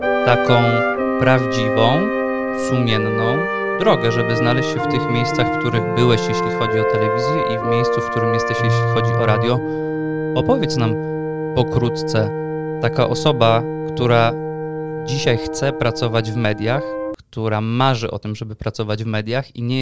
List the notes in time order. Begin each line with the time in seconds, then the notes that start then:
0.00 B3 G4 D5 G5
0.48 F5
0.95 C4 C5 D#5
2.87 G3 A#4 D5
3.80 F3 D#5
4.32 D#3
4.76 D3 F4 F5
5.28 D#3
5.68 F3 A4 C5
6.64 A3 C5
7.60 A#3 A#4 D5
8.58 A#2
9.51 D#3 D#4 G5
15.24 D#4
16.68 C5